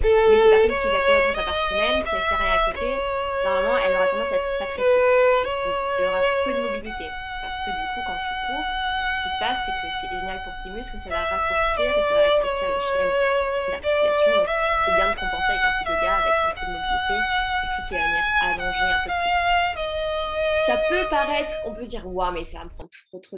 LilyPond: \new Staff \with { instrumentName = "violin" } { \time 4/4 \tempo 4 = 88 a'4 cis''4 dis''4 e''4 | cis''2. b'4 | cis''2 fis''2~ | fis''1~ |
fis''16 e''4 d''4 cis''4.~ cis''16~ | cis''16 d''4 e''4 fis''4 e''8.~ | e''16 fis''2 gis''4 fis''8. | f''4 dis''2. | }